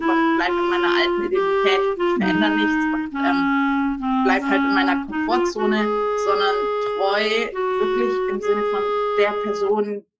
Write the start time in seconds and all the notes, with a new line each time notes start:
0.00 E4
0.45 F4
1.32 G4
1.96 F4
2.20 D#4
3.11 C#4
3.98 C4
4.38 C#4
5.09 D#4
5.29 F4
5.55 F#4
5.74 G#4
7.51 F#4
8.39 G#4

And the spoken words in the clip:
von, ich bleibe in meiner alten Identität und ich mhm. verändere nichts und ähm, bleib halt in meiner Komfortzone, sondern treu wirklich im Sinne von der Person,